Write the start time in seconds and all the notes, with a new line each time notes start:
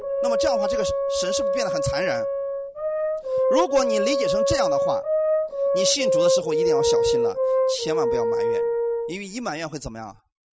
0.00 C#5
2.75 D#5
3.23 C5
3.66 C#5
5.03 D#5
5.49 C#5
5.97 C5
6.43 A#4
7.34 C5
7.78 A#4